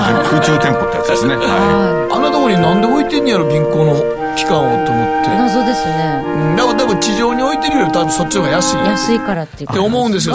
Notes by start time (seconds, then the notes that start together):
0.00 A#3 F4 D5
1.05 F4 A#4
1.56 D#5
2.06 C5 F5
2.12 A3
3.11 A#3 A#4 D5
4.15 D#3 D#4 G5
5.19 D#4
6.21 D4 F4 G#5
7.24 D#4 G5
8.31 C4 C5 G#5